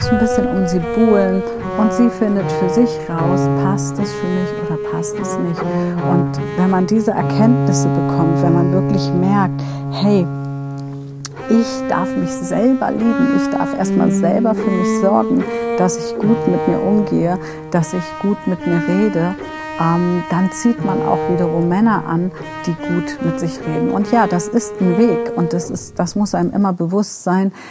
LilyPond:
\new Staff \with { instrumentName = "double bass" } { \time 4/4 \tempo 4 = 75 b4 ais4 fis4 dis4 | cis4 gis4. fis8 f8 cis8 | gis4 cis2.~ | cis2~ cis16 c'4.~ c'16~ |
c'16 cis'4 g4 a4 ais8.~ | ais16 dis2 dis'4 d'8.~ | d'16 dis'4.~ dis'16 dis2 | dis'8 d'8 c'8 ais8 gis4 ais4 | }